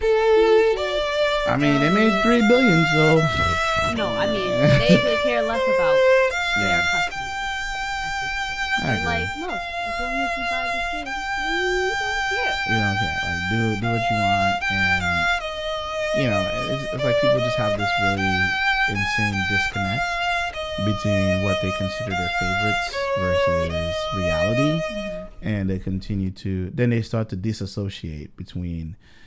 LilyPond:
\new Staff \with { instrumentName = "violin" } { \time 4/4 \tempo 4 = 76 a'4 d''4 e''4 f''4 | e''4 d''2 c''4 | f''4 g''2. | f''2 g''2~ |
g''4. f''4 g''8 f''8 dis''8~ | dis''4. d''8 dis''8 f''8 g''4 | gis''8 g''8 f''4 dis''2 | f''4 cis''4 dis''2 | }